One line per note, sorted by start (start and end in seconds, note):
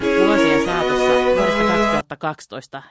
0.00 0.67 C#4
0.00 0.68 E4
0.00 0.34 G#4
0.00 0.64 C#5
0.35 0.67 A#4
0.64 1.37 B3
0.64 1.35 F#4
0.64 2.01 B4
0.64 1.31 D#5
1.35 2.01 G#3
1.35 2.01 G#4
1.35 2.01 E5